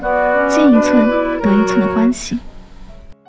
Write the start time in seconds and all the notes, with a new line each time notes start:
0.00 B3 F#4 D5
0.34 C#4
0.69 B2 D4 B4
1.07 E4
1.39 F#3 F#4 A#4 C#5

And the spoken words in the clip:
进一寸得一寸的欢喜。